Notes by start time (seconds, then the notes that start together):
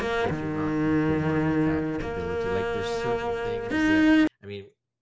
0.00 A#3
0.30 D#3
2.01 A#3
3.70 D#4